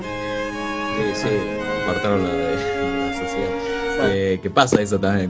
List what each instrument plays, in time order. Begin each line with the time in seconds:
0.00 cello G#3, viola D#4, violin C5 G#5
0.53 violin C#5
1.06 violin C5
1.59 violin F#5
2.07 viola C#4, cello C#4, violin G#4 F5
3.12 cello A#3, violin A#4
3.65 violin F#5